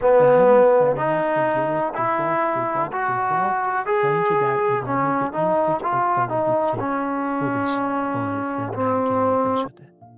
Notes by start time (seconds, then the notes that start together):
0.00 B3
0.96 D#4
1.94 E4
2.92 F#4
3.85 G#4
4.85 C#4
5.32 D#4
5.82 F4
6.28 D#4
6.79 C#4
8.73 C4